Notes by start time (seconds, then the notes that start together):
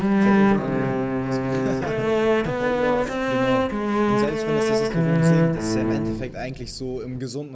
0.00 G3
0.58 C3
1.84 A3
2.45 B3
3.08 C4
3.71 G#3
4.28 A3
4.93 E3
5.57 A2